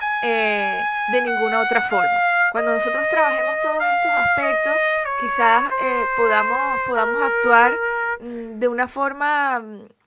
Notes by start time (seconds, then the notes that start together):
0.00 G#5
1.26 F#5
1.90 F5
2.55 D#5
3.79 F5
4.42 D#5
5.04 C#5
5.70 C5
6.94 A#4